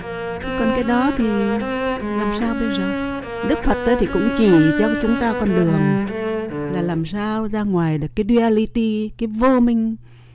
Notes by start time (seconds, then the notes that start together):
0.00 A#3
0.42 C4
0.82 C#4
1.19 A#3
1.60 C4
2.00 G#3
2.44 C#4
3.22 A#3
3.65 B3
4.07 C#4
4.45 D4
5.04 C#4
5.25 B3
5.47 A3
5.66 G3
6.08 A3
6.49 D3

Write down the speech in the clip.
Chứ còn cái đó thì làm sao bây giờ? Đức phật tới thì cũng chỉ cho chúng ta con đường là làm sao ra ngoài được cái duality, cái vô minh